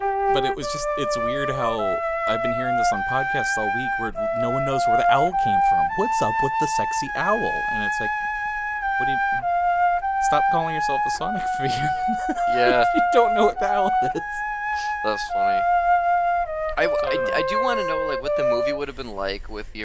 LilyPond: \new Staff \with { instrumentName = "flute" } { \time 4/4 \tempo 4 = 102 g'4 d''2 e''4~ | e''8 f''8 g''2 e''4 | f''4 g''4 a''2 | gis''2. g''4 |
f''4 g''4 gis''4 fis''4~ | fis''4 f''2 fis''4 | gis''2 f''2 | dis''8 d''8 c''2 d''4 | }